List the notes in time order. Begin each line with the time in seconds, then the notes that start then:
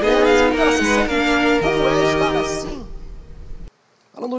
0.00 B3 D#4 G#4 D#5
0.24 F5
0.51 A#3 A#4 F#5
0.79 G#3 B4
1.06 A#3 D4 A#4 F5
1.60 D#3 G4 D#5